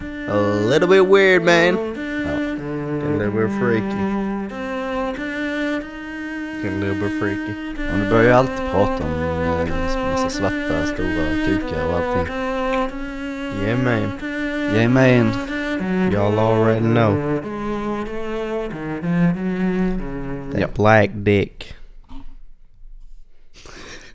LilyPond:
\new Staff \with { instrumentName = "cello" } { \time 4/4 \tempo 4 = 93 d'2 a4 d'4 | d4 g2 c'4 | d'4 dis'2. | d'4 c'4 b4 c'4 |
d'4 dis'4 b4 c'4 | cis'2 d'4 cis'4 | d'8 fis8 a4 d4 gis4 | a4 dis8 f8 fis4 cis4 | }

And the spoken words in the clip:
a little bit weird man. Ja. Getting a little bit freaky. Getting a little bit freaky. Och du börjar ju alltid prata om eh, massa svarta, stora kukar och allting. Yeah man. Mig en. Y'all already know. That Ja. black dick.